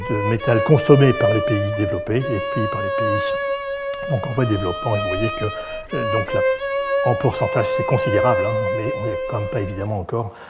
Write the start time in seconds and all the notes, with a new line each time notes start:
0.00 B4
0.39 C#5
0.73 D5
2.20 C#5
4.39 D#5
5.90 C#5
6.27 C5
6.58 C#5
7.31 C5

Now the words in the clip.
métal consommé par les pays développés et puis par les pays donc en voie de développement, et vous voyez que euh, donc la en pourcentage, c'est considérable, hein, mais on n'est quand même pas évidemment encore